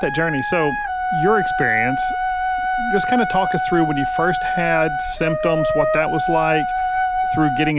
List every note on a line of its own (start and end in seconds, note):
0.00 0.86 G#5
0.86 5.14 F#5
5.16 6.00 D#5
6.00 7.71 F#5